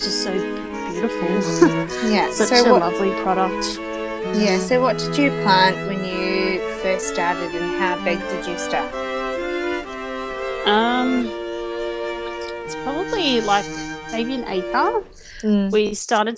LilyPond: <<
  \new Staff \with { instrumentName = "violin" } { \time 4/4 \tempo 4 = 128 gis'4. ais'8 b'4. cis''8 | dis''4 e''4 cis''4 b'4 | cis''4 dis''4 e''2~ | e''2. a''4~ |
a''4 g''2 e''4 | f''4 e''2 f''4 | d''2. g''4~ | g''2. d''4 | }
  \new Staff \with { instrumentName = "violin" } { \time 4/4 dis'2 gis'4. ais'8 | b'2 a'4 b'4 | a'2 gis'2~ | gis'4 b'4 cis''8 d''8 e''4 |
d''4. c''8 d''4 c''4~ | c''8 b'8 c''2. | ais'1~ | ais'1 | }
  \new Staff \with { instrumentName = "viola" } { \time 4/4 b4. cis'8 dis'4 e'4 | fis'4 e'2.~ | e'4 fis'4 b2~ | b4 e'4 a'4. g'8 |
f'4 d'2 g'4 | f'4 g'2 f'4~ | f'2. dis'4~ | dis'2. f'4 | }
  \new Staff \with { instrumentName = "cello" } { \time 4/4 gis2~ gis8 fis8 e4 | b8 a8 gis4 a4 gis4 | a4 fis4 e2~ | e4 gis4 a8 b8 cis'4 |
d'4 g8 a8 b4 c'4 | d'4 c'4 ais4 a4 | ais2. dis4~ | dis2. ais4 | }
>>